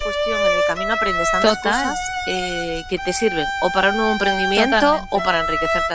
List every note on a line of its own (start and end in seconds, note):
0.00 0.74 D5
0.76 1.47 E5
1.47 2.96 F#5
2.96 5.17 G5
5.17 5.91 E5